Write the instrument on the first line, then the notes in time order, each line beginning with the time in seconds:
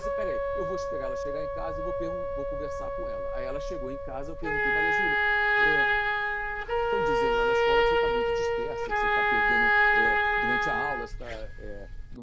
oboe
0.00 C#5
4.43 G#4
6.68 A#4
8.88 G#4